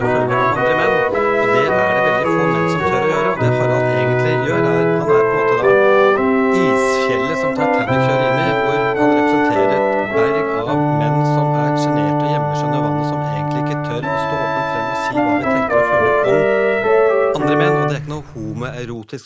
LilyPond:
<<
  \new Staff \with { instrumentName = "trumpet" } { \time 4/4 \tempo 4 = 107 b'8 cis''8 dis''4 e''4 dis''4 | cis''2 b'2~ | b'4 c''4 d''4 e''4~ | e''4. f''8 g''2 |
fis''4 e''2 fis''4~ | fis''1~ | fis''4 a''2 f''8 e''8 | d''4 e''2 d''4 | }
  \new Staff \with { instrumentName = "horn" } { \time 4/4 fis'4 b'2.~ | b'4 ais'4 fis'2 | gis'4 a'4 g'2~ | g'4 c''8 b'8 c''4 a'4~ |
a'4 b'4 a'2~ | a'1~ | a'1 | d''2 cis''4 a'4 | }
  \new Staff \with { instrumentName = "trombone" } { \time 4/4 dis'8 e'8 fis'4 e'4 fis'4 | gis'4 fis'8 e'8 dis'2 | e'2 b4 c'4~ | c'4. d'8 e'2 |
d'2 cis'4 d'4~ | d'1~ | d'4 e'2 d'8 e'8 | f'4 ais'4 a'8 g'8 fis'4 | }
  \new Staff \with { instrumentName = "tuba" } { \time 4/4 b,4 b8 ais8 gis4 fis4 | e4 fis4 b,2 | e4 a4 g4 c'4~ | c'2 c4 cis'4 |
d'4 g4 a4 d4~ | d1~ | d4 cis'2 d'8 c'8 | ais8 a8 g4 a4 d4 | }
>>